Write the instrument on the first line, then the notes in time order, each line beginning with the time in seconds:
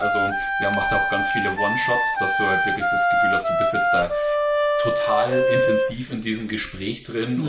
clarinet
0.00 F5
0.30 G5
1.55 A5
2.15 G5
2.79 F5
3.42 E5
3.72 F5
4.08 D5
5.28 C5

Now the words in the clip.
Also er macht auch ganz viele One-Shots, dass du halt wirklich das Gefühl hast, du bist jetzt da total intensiv in diesem Gespräch drin Mhm.